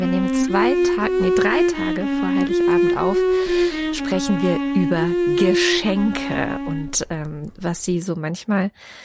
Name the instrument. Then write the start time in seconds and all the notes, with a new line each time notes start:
viola
0.00 C4
0.48 F4
1.00 F#4
1.49 F4
1.73 D#4
2.00 C#4
2.48 F4
2.96 F#4
3.46 F4
3.70 D#4
3.96 C#4
4.96 F4
5.83 D#4
5.93 C#4